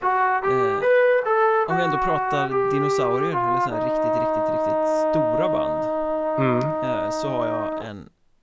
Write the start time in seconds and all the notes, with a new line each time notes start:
0.02 F#4
0.42 G4
0.81 B4
1.25 A4
1.69 F#4
2.51 G4
3.32 F4
3.70 D#4